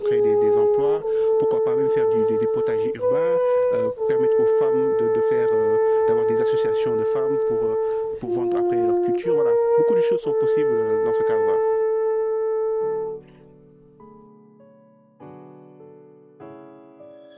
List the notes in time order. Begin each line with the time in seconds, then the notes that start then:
0.00 G#4
1.00 A4
2.99 B4
3.97 A4
8.25 F4
9.24 A#4
10.23 A4